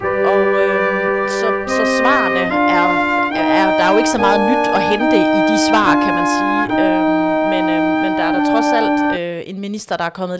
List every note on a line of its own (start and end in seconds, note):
0.00 1.65 G3
0.00 2.48 G4
0.00 1.68 B4
0.00 1.67 D5
1.65 2.49 C4
1.65 2.50 C5
1.65 2.50 D#5
2.48 3.30 D4
2.48 3.32 F4
2.48 9.17 A#4
2.48 3.31 F5
3.30 4.13 D#4
3.30 4.14 G5
3.37 4.17 D#4
4.17 4.98 A#3
4.17 4.98 D4
4.17 4.99 G#5
4.98 5.81 D#4
4.98 5.82 D#4
4.98 5.82 G5
5.82 6.66 D4
5.82 6.67 F4
5.82 6.68 G#5
6.67 8.34 D#4
6.67 8.30 D#4
6.67 9.17 G5
8.30 9.13 D4
8.30 9.17 D4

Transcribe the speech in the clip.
og øhm, så, så svarene er, er, der er jo ikke så meget nyt at hente i de svar, kan man sige. Øhm, men, øhm, men der er der trods alt øh, en minister, der er kommet